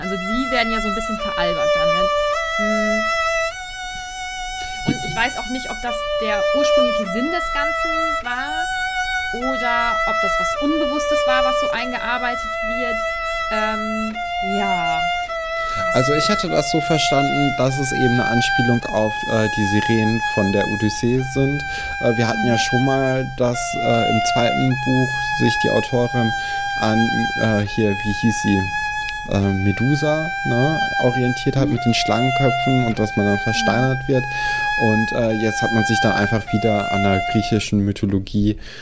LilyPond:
\new Staff \with { instrumentName = "violin" } { \time 4/4 \tempo 4 = 51 e''4 d''4 e''4 fis''4~ | fis''4 d''4 e''4 fis''4 | e''4 d''4 e''2 | f''4 e''4 f''4 g''4 |
gis''2 g''2 | f''4 gis''4 g''4. gis''8~ | gis''4 g''2 f''4 | g''4 gis''4 g''4 f''4 | }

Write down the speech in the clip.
Also sie werden ja so ein bisschen veralbert damit. Hm. Und ich weiß auch nicht, ob das der ursprüngliche Sinn des Ganzen war oder ob das was Unbewusstes war, was so eingearbeitet wird. Ähm, ja. Also ich hatte das so verstanden, dass es eben eine Anspielung auf äh, die Sirenen von der Odyssee sind. Äh, wir hatten ja schon mal, dass äh, im zweiten Buch sich die Autorin an äh, hier, wie hieß sie? äh, Medusa ne, orientiert hat mhm. mit den Schlangenköpfen und dass man dann versteinert mhm. wird. Und äh, jetzt hat man sich dann einfach wieder an der griechischen Mythologie